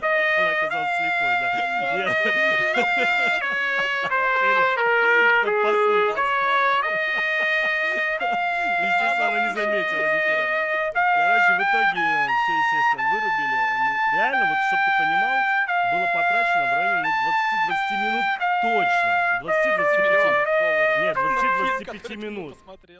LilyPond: \new Staff \with { instrumentName = "trumpet" } { \time 4/4 \tempo 4 = 88 dis''4 f''2 dis''4 | f''4 cis''4 c''4 ais'4 | gis'4 cis''4 dis''2 | f''2 dis''2 |
f''4 g''8 gis''8 ais''4 a''4~ | a''4 g''2 f''4~ | f''4 a''4 g''4 f''4~ | f''8 dis''8 d''4 dis''4 c''4 | }